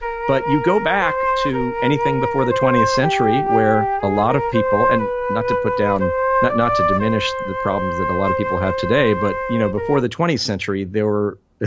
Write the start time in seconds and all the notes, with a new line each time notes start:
0.01 A#4
1.00 C5
1.52 A#4
2.50 C5
3.00 G4
3.99 G#4
4.27 A#4
4.53 C5
4.98 B4
5.99 C5
6.48 D5
6.99 C5
9.76 A#4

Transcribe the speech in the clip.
But you go back to anything before the 20th century, where a lot of people, and not to put down not not to diminish the problems that a lot of people have today, but you know, before the 20th century, there were